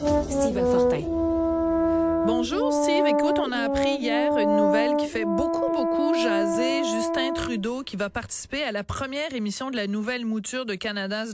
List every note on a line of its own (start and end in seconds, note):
0.00 0.25 D4
0.28 0.49 C#4
0.49 0.99 B3
1.01 2.49 E4
2.49 3.49 D4
3.50 4.00 C#4
4.00 5.12 D4
5.12 7.62 E4